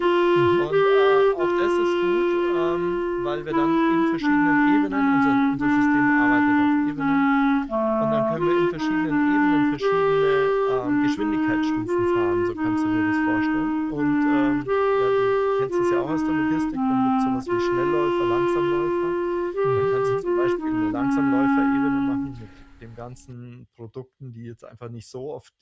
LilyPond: \new Staff \with { instrumentName = "clarinet" } { \time 4/4 \tempo 4 = 86 f'4 g'4 f'2~ | f'4 e'4 d'4 cis'4 | d'2 cis'4 a4 | f'8 dis'8 d'4 g'4. d'8 |
dis'4 f'4 dis'2 | d'4 g'4. f'8 dis'4 | c'4 f'2. | g'4 f'8 dis'8 cis'2 | }